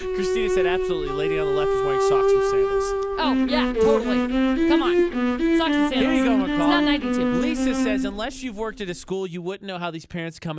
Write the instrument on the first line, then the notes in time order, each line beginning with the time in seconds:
viola
0.00 F#4
1.06 G4
3.21 C4
3.49 B3
3.75 A3
4.03 B3
4.29 C4
4.56 E4
4.83 F4
5.13 B3
5.39 E4
5.65 D4
5.91 C4
6.45 D4
7.02 B3
7.55 C4